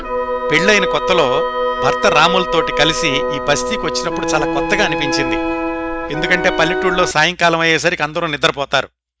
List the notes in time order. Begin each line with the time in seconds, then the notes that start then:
0.00 B3 F#4 B4 D#5
3.07 B2
4.07 E3 E4 G#5
5.08 E4
6.11 D#4 F#4 F#5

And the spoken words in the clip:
పెళ్ళైన కొత్తలో భర్త రాములతోటి కలిసి ఈ బస్తీకి వచ్చినప్పుడు చాలా కొత్తగా అనిపించింది. ఎందుకంటే పల్లెటూళ్ళలో సాయంకాలం అయ్యేసరికి అందరూ నిద్రపోతారు.